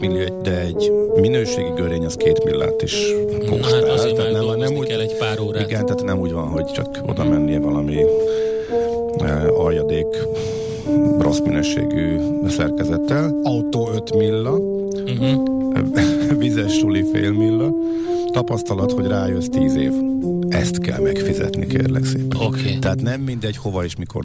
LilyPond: \new Staff \with { instrumentName = "tuba" } { \time 4/4 \tempo 4 = 83 fis4 gis8 a8 b4 a4 | gis4 a2. | b4 cis'4 d'4 a4 | ais4 a2 d'4~ |
d'2. ais8 a8 | g4 c'4 d'4 dis'4 | e'4 f'4 b4 c'4 | f4 g4 c2 | }